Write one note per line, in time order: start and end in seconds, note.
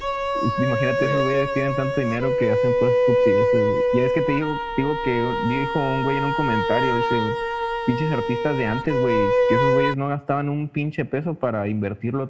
0.00 2.19 C#5
2.19 4.40 B4
4.40 8.85 A#4
8.88 9.94 B4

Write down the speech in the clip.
Imagínate, esos Güey. güeyes tienen tanto dinero que hacen puras estupideces, güey. Y es que te digo, digo que dijo un güey en un comentario, dice, pinches artistas de antes, güey, que esos güeyes no gastaban un pinche peso para invertirlo